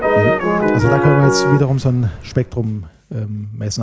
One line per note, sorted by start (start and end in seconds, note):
0.00 0.23 G#3
0.00 0.42 D#4
0.00 0.20 B4
0.00 0.39 D#5
0.20 0.41 F#3
0.20 0.40 A#4
0.39 0.60 F3
0.39 0.83 G#3
0.39 0.59 G#4
0.39 0.59 C#5
0.59 0.81 D#3
0.59 0.79 F#4
0.59 0.79 B4
0.79 1.21 C#3
0.79 1.64 C#4
0.79 1.23 F4
0.79 0.99 A#4
1.01 1.21 B4
1.21 1.62 F#3
1.21 1.64 F#4
1.21 1.61 A#4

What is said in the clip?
Mhm. Also da können wir jetzt wiederum so ein Spektrum ähm, messen.